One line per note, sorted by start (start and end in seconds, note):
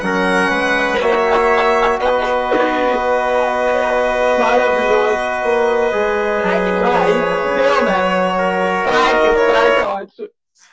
0.00 0.50 F#3
0.00 1.00 C#4
0.00 0.50 A#4
0.00 0.98 F#5
0.50 0.99 G#3
0.50 0.99 B4
0.99 1.99 A#3
0.99 5.92 F#4
0.99 1.98 C#5
0.99 1.99 E5
1.99 5.43 B3
1.99 8.38 B4
1.99 6.90 D#5
5.43 5.92 A#3
5.92 6.42 G#3
5.92 7.88 G#4
6.42 6.92 F#3
6.90 7.41 F3
6.90 8.87 C#5
7.42 7.86 C#3
7.86 8.85 F#3
7.86 9.37 F#4
8.38 9.85 A#4
8.88 9.85 D#3
8.88 9.36 D#5
9.36 9.85 E4
9.36 9.85 C#5